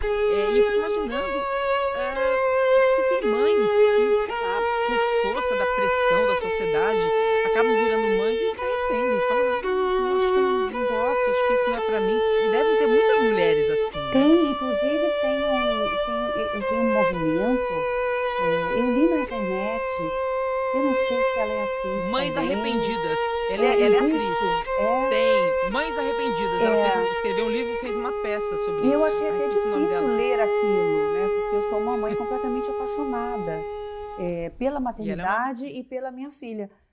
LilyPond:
\new Staff \with { instrumentName = "violin" } { \time 4/4 \tempo 4 = 56 gis'4 cis''4 c''4 gis'4 | ais'4 b'4 a'2 | b'4 fis'4 b'4 a'4~ | a'4 d''2~ d''8 c''8 |
b'2 c''2~ | c''4 ais'4 gis'8 ais'8 c''4 | ais'2 gis'2~ | gis'1 | }